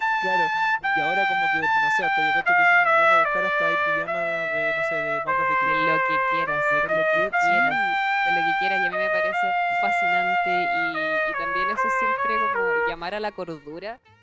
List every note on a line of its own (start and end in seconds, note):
0.00 0.80 A5
0.82 1.61 G5
1.61 2.02 A5
2.02 2.42 G5
2.45 2.85 F5
2.85 3.24 E5
3.24 4.05 D5
4.06 5.26 E5
5.26 6.46 C5
6.46 6.87 D5
6.87 7.28 D#5
7.32 7.70 F5
7.70 8.92 G5
8.92 9.32 D#5
9.32 10.94 F5
10.94 11.33 D#5
11.33 11.74 C#5
11.76 12.17 C5
12.17 12.54 C#5
12.54 12.94 A#4